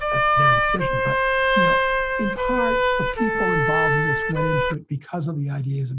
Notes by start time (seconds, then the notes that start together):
0.00 D5
0.79 C5
2.36 B4
3.15 A4
4.34 B4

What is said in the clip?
That's their decision. But, you know, in part, the people involved in this went into it because of the ideas and